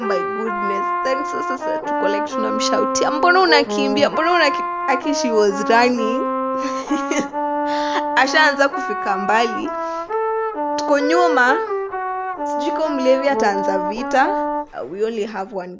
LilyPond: \new Staff \with { instrumentName = "trombone" } { \time 4/4 \tempo 4 = 131 g'4 f'2~ f'8 dis'8 | d'4 c'2~ c'8 ais8 | gis4 f'2 dis'4 | cis'4 c'2 cis'4 |
d'2 cis'4 fis'4~ | fis'4 e'4 a'4 d'4 | b'4 a'8 g'8 fis'4 d'4 | e'4 a8 d'4 cis'8 d'4 | }